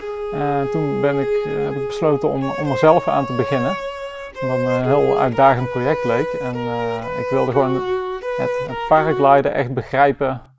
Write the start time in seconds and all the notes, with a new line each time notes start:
0.00 G#4
2.41 C#5
2.65 C5
2.87 C#5
4.34 C5
4.83 G#4
5.32 A#4
5.59 B4
6.53 A#4
7.02 B4
7.52 F#4
8.21 B4
8.68 A#4
8.96 F#4